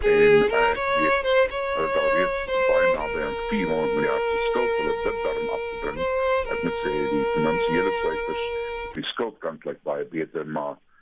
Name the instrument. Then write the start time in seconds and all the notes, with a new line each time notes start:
violin
0.02 G#4
0.49 A#4
0.75 C#5
1.23 C5
1.50 C#5
2.47 C5
2.99 A#4
5.96 C5
6.44 A#4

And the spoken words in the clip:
En ek weet hulle daar reeds baie naby aan 400 miljard se skuld hulle dit daarom afgebring. Ek moet sê die finansiële syfers op die skuldkant lyk baie beter maar